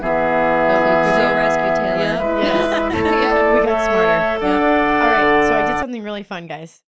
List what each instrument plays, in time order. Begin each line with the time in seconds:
0.00 bassoon E3, clarinet B3, oboe G#4, flute E5
2.18 bassoon G#3, clarinet E4, oboe B4
2.92 bassoon A3, oboe A4, flute C#5
3.29 flute D5
3.65 clarinet A4, oboe C#5, flute E5
4.40 bassoon D4, oboe D5, flute F#5
5.15 bassoon D3